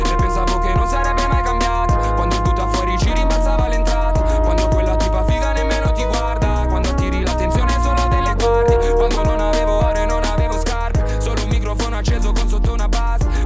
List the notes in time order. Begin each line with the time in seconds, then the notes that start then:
0.00 F4
3.07 D#4
6.86 C#4
7.24 D#4
7.60 F4
8.36 A#3
9.14 D#4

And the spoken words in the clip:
E pensavo che non sarebbe mai cambiato. Quando butta fuori ci rimbalzava l'entrata. Quando quella tipa figa nemmeno